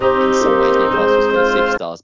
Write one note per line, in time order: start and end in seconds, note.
0.00 0.45 C4
0.00 1.78 C4
0.00 1.33 D#4
0.00 0.89 G4
0.46 0.90 A#3
0.89 1.78 G#3
0.89 1.78 C5
1.34 1.78 F4